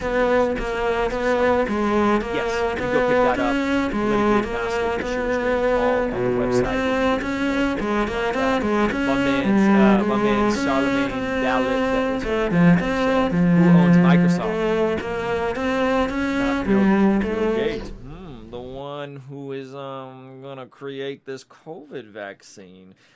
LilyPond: \new Staff \with { instrumentName = "cello" } { \time 4/4 \tempo 4 = 108 b4 ais4 b4 gis4 | ais4 b4 cis'4 gis4 | ais4 b2 b,4 | c'4 cis'4 gis8 ais8 c'8 gis8 |
cis'4 g4 gis4 cis'4 | c'2 a8 f8 c'4 | f2 a4 ais4 | c'4 cis'4 g4 a4 | }